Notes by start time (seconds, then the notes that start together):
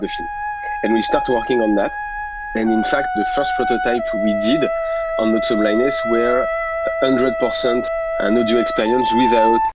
0.00 G#5
2.65 F#5
3.97 E5
8.83 A5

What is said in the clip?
the film. And we start working on that. And in fact, the first prototype we did on Notes on Blindness were 100% an audio experience without